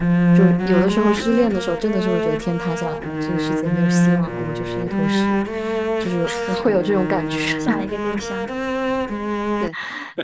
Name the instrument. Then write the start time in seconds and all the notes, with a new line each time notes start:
cello
0.00 F3
0.59 F#3
0.88 G#3
1.20 C4
1.52 A#3
1.82 A3
2.40 A#3
3.04 D#3
3.64 F3
4.26 A#2
4.90 G3
5.45 A3
6.06 A#3
6.67 D#3
7.88 G#3
8.18 A#3
8.48 C4
9.08 G#3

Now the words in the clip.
就是有的时候失恋的时候，真的是会觉得天塌下来了，这个世界没有希望了，我就是一坨屎，就是会有这种感觉。下一个更香。对，